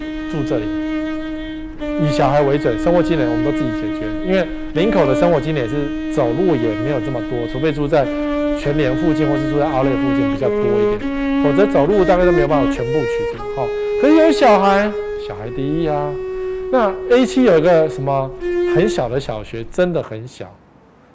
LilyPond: \new Staff \with { instrumentName = "viola" } { \time 4/4 \tempo 4 = 101 dis'2. d'4 | dis'1 | d'4 dis'2.~ | dis'4. d'4 dis'4.~ |
dis'8 cis'4 gis4 cis'4. | dis'8 f'8 cis'8 ais'4 gis'4.~ | gis'2 fis'2~ | fis'2. f'4 | }